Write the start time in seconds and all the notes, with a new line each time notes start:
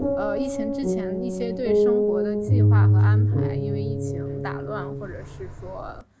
0.00 C#4
0.83 F#3
1.64 G#3
2.47 G#2
3.34 C#3